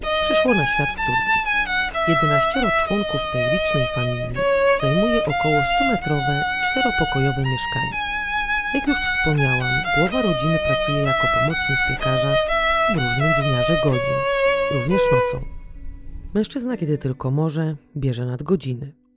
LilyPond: \new Staff \with { instrumentName = "violin" } { \time 4/4 \tempo 4 = 125 dis''4 gis''4 a''4 gis''8 fis''8 | e''4~ e''16 fis''16 e''8 dis''2~ | dis''4 cis''4 dis''4 f''4~ | f''8 fis''2. ais''8~ |
ais''8 gis''2 fis''4 gis''8 | fis''8 f''8 dis''2 e''4 | fis''4 dis''4 e''4 fis''8 e''8 | dis''4 cis''2 b'4 | }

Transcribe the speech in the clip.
przyszło na świat w Turcji. Jedenaścioro członków tej licznej familii zajmuje około 100-metrowe, czteropokojowe mieszkanie. Jak już wspomniałam, głowa rodziny pracuje jako pomocnik piekarza w różnym wymiarze godzin, również nocą. Mężczyzna, kiedy tylko może, bierze nadgodziny.